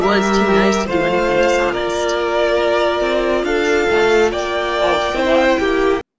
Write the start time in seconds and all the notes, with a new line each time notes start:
0.00 G3 G4 A#4 E5
0.86 A3 F4 C5 F5
1.71 A#3 A#4 D5
3.00 C4
3.43 D4 A4 F5
3.90 A3
4.31 A#3 D5 G5
5.13 C4 E4 C5
5.59 A#3 G4